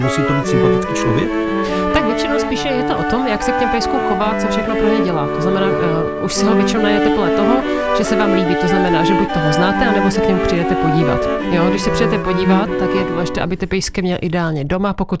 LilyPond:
<<
  \new Staff \with { instrumentName = "flute" } { \time 4/4 \tempo 4 = 142 e''4 d''2 cis''4 | d''4 e''4 fis''2 | g''4 fis''4 e''4. d''8~ | d''1 |
fis''4 e''4 d''4 e''4 | fis''8 g''8 a''4 g''2 | e''4 fis''4 d''4 b'4 | cis''2 b'2 | }
  \new Staff \with { instrumentName = "violin" } { \time 4/4 cis''8 b'8 a'4 b'4 a'4~ | a'1 | b'4 fis'4 b'4 a'4 | fis'2. g'4 |
a'4. g'8 fis'8 b'8 a'4~ | a'2 d''4 b'4 | a'8 g'8 fis'2 b'4~ | b'4 ais'4 fis'2 | }
  \new Staff \with { instrumentName = "viola" } { \time 4/4 gis'4 fis'4 e'2 | d'4. cis'8 d'2~ | d'2. cis'4 | a2. b4 |
d'4 cis'4 d'8 g'8 fis'8 e'8 | d'4 e'4 d'2 | cis'2 b8 cis'8 d'4 | g'4 fis'8 e'8 d'2 | }
  \new Staff \with { instrumentName = "cello" } { \time 4/4 cis'4 fis4 gis4 a8 g8 | fis8 d8 a4 d4 d'8 cis'8 | b4 a4 g4 a4 | d2. g4 |
d'4 a4 b4 cis'4 | d'4 cis'4 b4 g4 | a4 ais4 b8 a8 g8 fis8 | e4 fis4 b,2 | }
>>